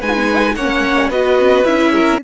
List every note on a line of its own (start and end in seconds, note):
0.00 0.55 G#3
0.00 0.57 D#4
0.00 0.55 B4
0.00 0.55 G#5
0.55 1.10 A#3
0.55 1.11 C#4
0.55 1.09 C#5
0.55 1.10 F#5
1.09 1.64 B3
1.09 1.64 F#4
1.09 1.91 B4
1.09 1.64 D#5
1.64 2.18 C#4
1.64 2.18 E4
1.64 2.18 E5
1.93 2.18 A#4